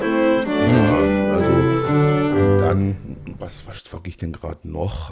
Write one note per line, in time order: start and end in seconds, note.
0.00 0.44 A3
0.00 0.47 C4
0.00 0.44 E4
0.00 0.46 C5
0.44 0.90 F#3
0.44 0.93 A3
0.44 1.36 D4
0.44 0.70 D5
0.71 0.91 C5
0.91 1.62 G3
0.91 1.39 G3
0.91 1.37 B4
1.39 1.85 C3
1.39 1.85 E4
1.39 2.31 A4
1.62 1.70 F#3
1.70 1.81 E3
1.85 2.32 D3
1.85 2.30 F#3
1.85 2.77 D4
2.30 2.79 G2
2.30 2.76 B3
2.30 2.77 G4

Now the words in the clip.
Ja, mhm. also und dann, was, was zocke ich denn gerade noch?